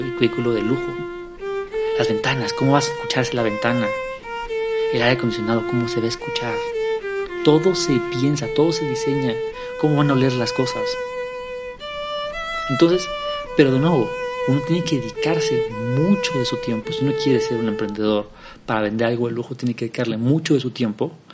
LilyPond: \new Staff \with { instrumentName = "violin" } { \time 4/4 \tempo 4 = 107 f'2~ f'8 g'8 a'4 | ais'2 c''4. ais'8 | a'4 f'2 ais'4 | a'8 g'8 f'2 a'4~ |
a'4 b'2.~ | b'4 d''4 e''4 d''4 | b'2. a'4 | b'2 a'2 | }